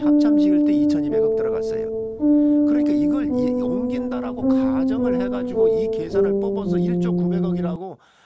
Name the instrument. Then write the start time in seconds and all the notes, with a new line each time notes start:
tuba
0.00 D4
1.09 A3
2.19 D4
3.29 B3
4.41 C4
4.97 B3
5.53 A3
6.12 G3
6.65 F3